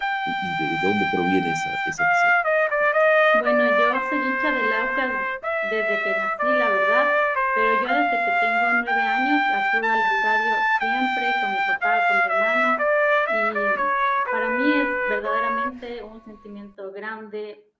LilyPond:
\new Staff \with { instrumentName = "trumpet" } { \time 4/4 \tempo 4 = 122 g''1 | f''4 dis''8 d''8 dis''4 d''4 | c''2. e''4~ | e''4 d''2 c''4 |
f''2 g''2 | a''2 g''2 | f''4 e''4 d''4 e''8 d''8 | cis''4 b'2 cis''4 | }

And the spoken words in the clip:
de dónde proviene esa, esa visión? Bueno, yo soy hincha del Aucas desde que nací, la verdad, pero yo desde que tengo nueve años acudo al estadio siempre con mi papá, con mi hermano, y para mí es verdaderamente un sentimiento grande.